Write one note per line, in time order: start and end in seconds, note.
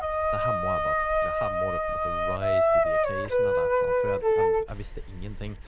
0.00 2.39 D#5
2.40 2.84 E5
2.84 3.04 D#5
3.04 3.26 C#5
3.29 4.20 B4
4.21 4.67 A4